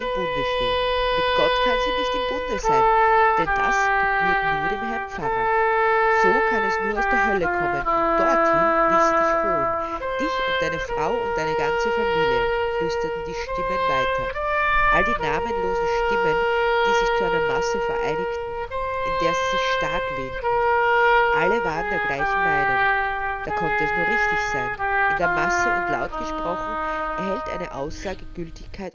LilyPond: \new Staff \with { instrumentName = "oboe" } { \time 4/4 \tempo 4 = 69 b'2. a'4 | g'2 a'2 | g'8 f'8 e'2~ e'8 c''8~ | c''8 ais'2. c''8~ |
c''8 d''4 ais'2~ ais'8~ | ais'4. c''2 ais'8~ | ais'4 gis'8 g'4. gis'4~ | gis'8 g'8 f'4 dis'2 | }